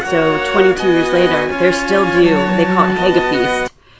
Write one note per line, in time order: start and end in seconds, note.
0.00 0.76 A#3
0.00 1.50 F#4
0.00 0.76 C#5
0.00 0.73 F#5
0.76 1.48 B3
0.76 1.49 D#5
0.76 2.24 G#5
1.48 2.21 C#4
1.48 2.23 F4
1.48 2.95 C#5
2.22 2.95 F#3
2.22 3.68 F#4
2.22 3.34 A5
2.95 3.68 B3
2.95 3.68 D#5
3.34 3.68 F#5